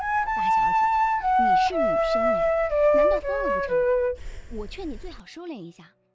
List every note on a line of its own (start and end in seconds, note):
0.00 0.25 G#5
0.25 1.20 A5
1.20 1.69 F#5
1.71 2.69 E5
2.69 3.19 D5
3.22 3.67 C#5
3.67 4.16 B4